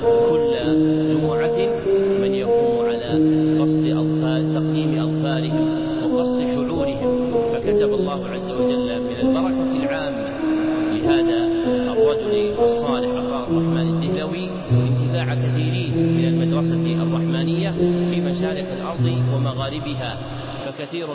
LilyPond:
\new Staff \with { instrumentName = "tuba" } { \time 4/4 \tempo 4 = 98 ais4 dis4 ais4 g4 | ais4 dis2.~ | dis4 dis'4 b4 cis'8 b8 | ais8 gis8 fis4 b4 c'4 |
cis'4 dis'4 e'4 b8 a8 | gis8 ais8 b4 e4 fis4 | b,2 e2~ | e4 f4 fis4 b,4 | }